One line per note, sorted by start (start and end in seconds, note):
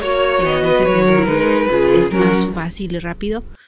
0.00 0.43 A#3
0.00 1.17 F#4
0.00 0.42 C#5
0.00 0.62 C#5
0.43 0.85 B3
0.43 0.85 D#5
0.62 1.04 B4
0.85 1.27 F#3
0.85 1.24 C#5
1.05 1.68 A#4
1.17 1.26 E4
1.24 1.69 G#3
1.24 1.68 D#4
1.24 2.08 B4
1.70 2.10 C#3
1.70 2.10 F4
1.70 2.13 G#4
2.10 2.52 F#3
2.10 2.52 C#4
2.10 2.55 F#4
2.10 2.52 A#4